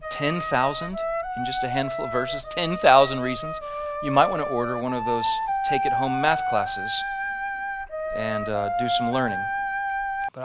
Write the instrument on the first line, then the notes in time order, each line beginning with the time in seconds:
flute
0.01 D#5
0.92 E5
1.22 F#5
1.81 E5
2.42 D#5
3.61 D5
4.86 A5
5.47 G5
6.05 F#5
6.65 G5
7.89 D#5
8.51 F5
9.11 G5